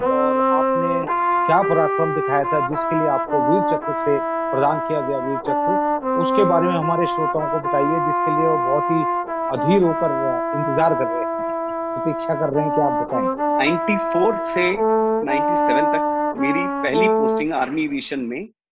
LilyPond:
\new Staff \with { instrumentName = "trombone" } { \time 4/4 \tempo 4 = 110 c'2 f'4 g'4~ | g'8 f'8 e'4 d'4 e'4~ | e'2 d'4 c'4~ | c'8 f'4 e'8 f'2~ |
f'4 e'8 d'8 e'2~ | e'2. d'4 | c'8 d'8 e'2 a4 | d'2 cis'4 a4 | }